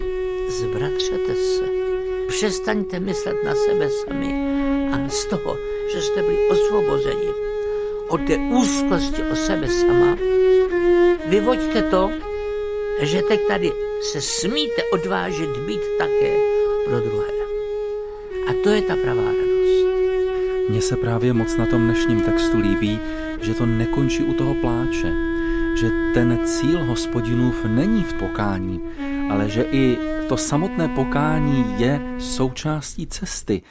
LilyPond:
\new Staff \with { instrumentName = "viola" } { \time 4/4 \tempo 4 = 59 fis'2. gis'4 | cis'4 gis'2. | cis'4 dis'8 f'8 fis'8 f'8 dis'4 | gis'2 ais'4 gis'4~ |
gis'2 fis'2~ | fis'4 e'4. dis'8 e'4~ | e'1~ | e'8 cis'8 dis'4 b2 | }